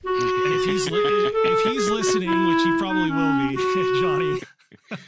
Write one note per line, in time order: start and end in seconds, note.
0.03 0.89 F#4
0.89 1.32 G#4
1.32 1.74 A4
1.74 1.96 G#4
1.97 2.19 F#4
2.24 2.86 E4
2.86 3.08 D#4
3.08 3.52 C#4
3.53 4.39 F#4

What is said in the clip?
and if he's li- if he's listening, which he probably will be, Johnny,